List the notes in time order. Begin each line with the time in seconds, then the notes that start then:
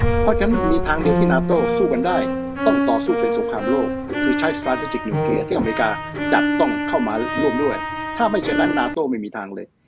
0.00 A#3
0.51 F#3
1.03 F3
1.55 A#3
2.04 C4
2.56 C#4
3.06 A#3
3.58 C4
4.13 D4
4.62 D#4
5.12 D#3
5.63 D#4
6.17 D4
7.14 D#4
8.46 D4